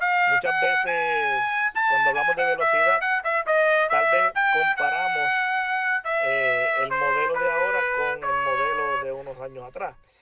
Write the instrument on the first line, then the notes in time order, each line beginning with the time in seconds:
trumpet
0.00 F5
0.44 F#5
0.86 G#5
1.74 A5
2.14 G#5
2.37 F#5
2.59 E5
3.00 F#5
3.24 E5
3.46 D#5
3.89 E5
4.35 G5
4.76 F#5
6.04 E5
6.90 C5
7.34 B4
8.22 C#5